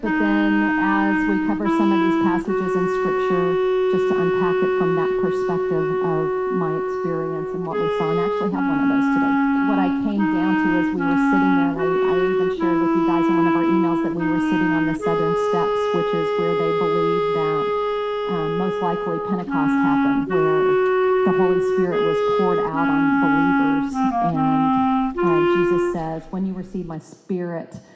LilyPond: \new Staff \with { instrumentName = "clarinet" } { \time 4/4 \tempo 4 = 74 dis'2 e'4 fis'4~ | fis'1~ | fis'4. gis'4 cis'4.~ | cis'8 dis'4 cis'4 fis'4 e'8~ |
e'4. dis'4 gis'4.~ | gis'1 | cis'4 fis'2 gis'4 | cis'4. c'16 ais16 c'4 f'4 | }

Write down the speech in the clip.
But then, as we cover some of these passages in Scripture, just to unpack it from that perspective of my experience and what we saw, and actually have one of those today. What I came down to as we were sitting there, and I, I even shared with you guys in one of our emails that we were sitting on the southern steps, which is where they believe that um, most likely Pentecost happened, where the Holy Spirit was poured out on believers and uh, Jesus says, When you receive my spirit,